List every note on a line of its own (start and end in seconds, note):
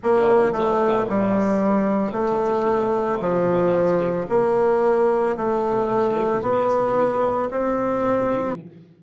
0.03 0.52 A#3
0.52 1.06 A3
1.09 2.12 G3
2.12 3.19 A3
3.19 4.27 F3
4.29 5.36 A#3
5.36 6.42 A3
6.42 7.49 B3
7.50 8.55 C4